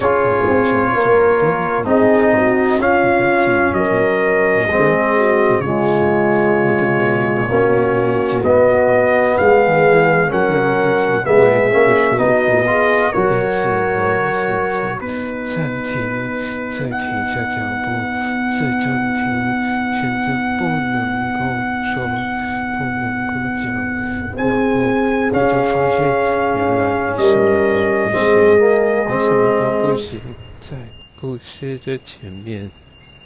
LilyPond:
<<
  \new Staff \with { instrumentName = "trumpet" } { \time 4/4 \tempo 4 = 64 cis''2 dis''4 f''4 | dis''2 cis''2~ | cis''4 dis''4 f''4 fis''4 | e''4 dis''4 cis''2 |
b'2 fis''2~ | fis''1~ | fis''2 gis''4 f''4~ | f''4 dis''2. | }
  \new Staff \with { instrumentName = "horn" } { \time 4/4 gis'4 ais'4 gis'8 fis'8 f'4 | ais'4 gis'8 fis'8 f'2 | fis'2 gis'4 ais'4 | gis'4 fis'8 gis'8 ais'2 |
b'1~ | b'1~ | b'2 gis'2~ | gis'4 ais'4 gis'2 | }
  \new Staff \with { instrumentName = "trombone" } { \time 4/4 f'2 dis'4 cis'4~ | cis'4 c'4 gis2 | cis'4 b2 cis'4 | b8 cis'8 dis'8 f'8 fis'2 |
dis'1~ | dis'1~ | dis'2. cis'4~ | cis'2 c'8 ais8 c'4 | }
  \new Staff \with { instrumentName = "tuba" } { \time 4/4 cis'8 c'8 ais4 c'4 cis'4 | fis4 gis4 cis2 | ais4 b4 gis4 fis4 | gis8 ais8 b4 fis2 |
b1~ | b1~ | b2 c'4 cis'4~ | cis'4 g4 gis2 | }
>>